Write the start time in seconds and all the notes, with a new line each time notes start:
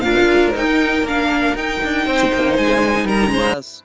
0.00 D4 F4 A#4 F5
0.54 D#4 G5
1.03 A#3 D4 F5
1.54 D#4 G5
1.84 D4
2.05 C4 C5
2.33 A#3
2.56 G#3 G#5
3.04 G3 A#4 A#5
3.30 G#3 C5